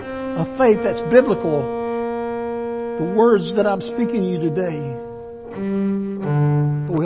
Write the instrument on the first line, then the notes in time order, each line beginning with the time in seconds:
double bass
0.00 C4
0.70 A#3
5.53 G3
6.23 D3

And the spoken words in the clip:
a faith that's biblical. The words that I'm speaking to you today. But we